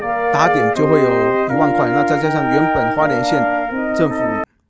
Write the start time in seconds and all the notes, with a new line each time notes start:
0.00 A#3 A#4 D5 F5
0.41 G#4
0.74 C4 G4 C5 D#5
1.48 D4 F4 A#4 F5
2.23 D#4 G5
2.96 A#3 D4 F5
3.70 C4 D#4 D#5
4.10 A4